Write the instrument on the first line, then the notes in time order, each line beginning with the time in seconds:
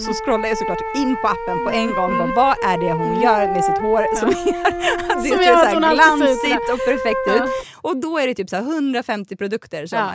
flute
0.03 A4
1.27 A#4
1.69 C5
2.56 A#4
2.98 A4
3.36 G4
3.78 A4
4.23 F4
5.91 A#4
6.77 C5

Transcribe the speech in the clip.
Så scrollar jag såklart in på appen på en Mm, gång. mm. Bara, vad är det hon Mm. gör med sitt hår som gör det Som gör så att här hon glansigt och perfekt Ja. ut? Och då är det typ så här 150 produkter, som, Ja.